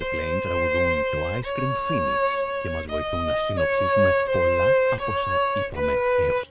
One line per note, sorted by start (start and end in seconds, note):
0.00 1.42 C5
1.43 2.86 C#5
2.88 3.57 D#5
3.57 4.26 C#5
4.26 4.98 C5
4.98 5.69 C#5
5.75 6.44 B4